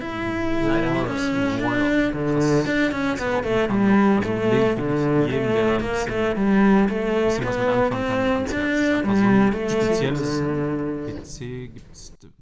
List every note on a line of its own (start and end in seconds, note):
0.00 1.06 E4
1.06 1.59 C#4
1.59 2.12 D4
2.13 2.65 D3
2.65 2.91 D4
2.91 3.17 C#4
3.18 3.43 B3
3.43 3.69 A3
3.69 4.22 G3
4.24 4.76 A3
4.76 5.30 D3
5.30 5.80 A3
5.80 6.06 A#3
6.09 6.35 A3
6.35 6.88 G3
6.89 7.42 A3
7.43 7.92 B3
7.92 8.45 C4
8.51 9.03 D4
9.03 9.52 G3
9.52 10.05 A3
10.09 11.15 D3